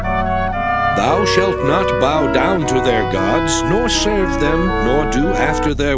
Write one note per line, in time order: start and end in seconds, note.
0.00 0.53 F#3
0.00 0.52 A3
0.00 0.24 D5
0.00 0.53 F#5
0.24 0.50 C#5
0.51 1.05 G#3
0.51 1.05 B3
0.51 1.03 D5
0.51 1.04 F5
1.05 1.57 A#3
1.05 2.08 F#4
1.05 1.54 C#5
1.05 1.57 C#5
1.54 2.09 B3
1.54 2.09 B4
1.54 2.05 D5
2.08 2.57 C#4
2.08 2.61 E4
2.08 2.59 A#4
2.08 2.59 E5
2.57 3.09 D#4
2.57 3.12 F#4
2.57 4.14 B4
2.57 3.12 F#5
3.12 5.19 E4
3.12 3.91 E4
3.12 4.64 G#5
3.91 4.16 D#4
4.16 4.41 C#4
4.16 5.20 C#5
4.42 4.67 B3
4.64 5.18 A3
4.64 5.68 F#5
5.18 5.69 B3
5.18 5.69 D#4
5.18 5.45 B4
5.45 5.69 A4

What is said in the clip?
Thou shalt not bow down to their gods, nor serve them, nor do after their